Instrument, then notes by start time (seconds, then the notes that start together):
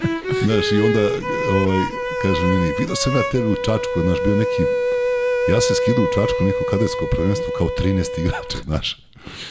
violin
0.00 E4
0.23 F#4
0.48 G#4
1.21 B4
1.66 A#4
1.90 B4
2.87 C#5
3.34 B4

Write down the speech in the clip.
Znaš, i onda, ovaj, kaže meni, vidio sam ja tebe u Čačku, znaš, bio neki, ja se skidu u Čačku neko kadetsko prvenstvo kao 13 igrača, znaš